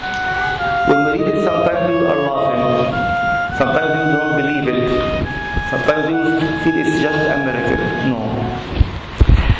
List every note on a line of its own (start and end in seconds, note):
0.00 0.58 F#5
0.58 1.16 F5
1.16 1.73 D#5
1.73 2.31 C#5
2.33 2.91 D#5
2.91 3.49 F5
3.49 4.63 F#5
4.63 5.22 D#5
5.23 6.11 G#5
6.11 6.39 F#5
6.39 8.13 G#5